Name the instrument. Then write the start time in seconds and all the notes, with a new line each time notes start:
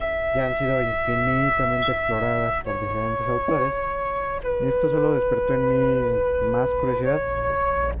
flute
0.00 E5
2.65 C#5
4.43 B4
7.04 C#5